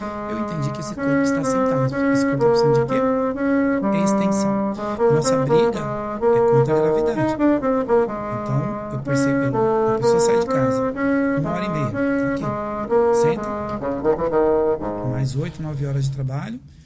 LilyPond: \new Staff \with { instrumentName = "bassoon" } { \time 4/4 \tempo 4 = 126 gis2 cis'4 c'4 | cis'4 ais4 c'4 cis'4 | g2 gis8 ais8 c'8 ais8 | gis4 ais4 dis4 dis'8 d'8 |
c'8 ais8 gis2 cis'4 | a4 ais4 c'4 cis'4 | gis4 cis'4 gis4 ais4 | gis4 cis8 dis16 e16 dis4 gis,4 | }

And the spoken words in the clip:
eu entendi que esse corpo está sentado. Esse corpo está precisando de quê? Extensão. A nossa briga é contra a gravidade. Então, eu percebo, eu, a pessoa sai de casa, uma hora e meia, tá aqui. Senta, mais oito, nove horas de trabalho,